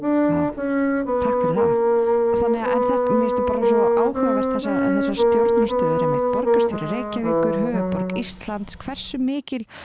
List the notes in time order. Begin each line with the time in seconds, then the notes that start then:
0.00 D4
0.56 C#4
1.05 B3
1.54 A#3
2.62 B3
3.59 A#3
4.13 C4
4.61 C#4
5.16 A#3
5.67 B3
6.44 A#3
6.69 G#3
7.22 E3
7.71 F#3